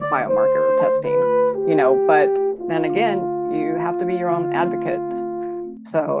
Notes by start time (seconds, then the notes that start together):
0.00 D5
0.27 C5
1.03 B4
1.54 G4
2.59 F4